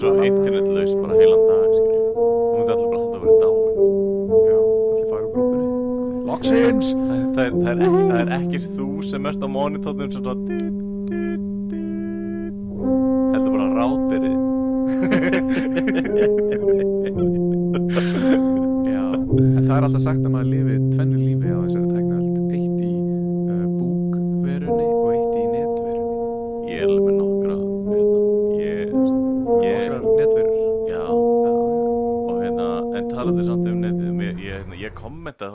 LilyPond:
\new Staff \with { instrumentName = "tuba" } { \time 4/4 \tempo 4 = 56 g4 a4 ais4 a8 g8 | a4 b4 c'4 f4 | g1 | c'2. gis8 g8 |
f4 c'4 c2 | f2. ais4~ | ais4 g4 gis4 c'8 ais8 | a4 ais2 f4 | }